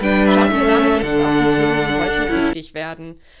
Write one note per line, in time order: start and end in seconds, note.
0.00 0.50 G3
0.00 0.51 D4
0.00 0.50 B4
0.00 0.26 G5
0.26 1.02 E5
0.50 1.01 A3
0.50 1.01 C#4
0.50 2.53 A4
1.01 2.02 D3
1.01 2.29 D4
1.01 2.53 F#5
2.03 2.28 D4
2.29 2.53 C#4
2.29 2.53 E4